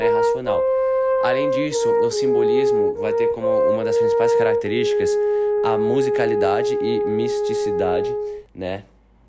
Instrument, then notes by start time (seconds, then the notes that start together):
horn
0.00 A#4
0.45 C5
1.71 A#4
2.10 G#4
2.95 A#4
3.40 C5
3.80 A#4
4.64 G#4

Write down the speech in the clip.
é racional. Além disso, o simbolismo vai ter como uma das principais características a musicalidade e misticidade, né?